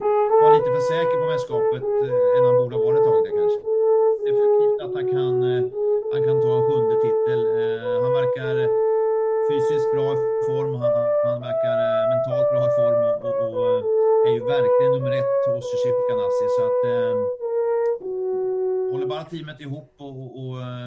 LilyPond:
\new Staff \with { instrumentName = "horn" } { \time 4/4 \tempo 4 = 100 gis'8 a'8 b'4. a'8 gis'8 b'8~ | b'8 a'4 gis'8 a'4 gis'4 | fis'4. gis'8 a'2~ | a'4 b'4 a'2~ |
a'2 d''4 e''4~ | e''8 d''4. cis''8 b'8 a'4 | b'4 cis''4 b'2~ | b'4 ais'4 fis'2 | }